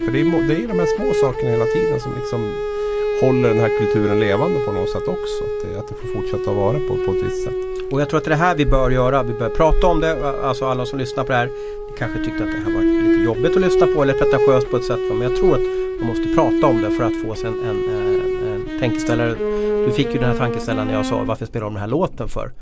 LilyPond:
\new Staff \with { instrumentName = "viola" } { \time 4/4 \tempo 4 = 90 e'4 a'8 gis'8 a'4 gis'4~ | gis'1~ | gis'4 fis'2. | gis'1~ |
gis'2 dis'4 e'4 | fis'4 gis'4 fis'2 | e'2 fis'2 | dis'4 gis4 ais4 c'4 | }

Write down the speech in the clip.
För det är, det är de här små sakerna hela tiden som liksom håller den här kulturen levande på något sätt också. Att det, att det får fortsätta vara på, på ett visst sätt. Och jag tror att det är det här vi bör göra. Vi bör prata om det. Alltså alla som lyssnar på det här ni kanske tyckte att det här var lite jobbigt att lyssna på eller pretentiöst på ett sätt. Men jag tror att man måste prata om det för att få sig en, en, en, en tänkeställare. Du fick ju den här tankeställaren när jag sa varför spelar de den här låten för?